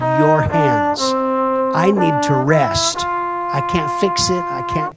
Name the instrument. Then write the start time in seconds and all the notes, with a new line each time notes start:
trombone
0.00 D#4
0.50 D4
0.97 C4
1.97 D4
2.48 E4
2.95 F4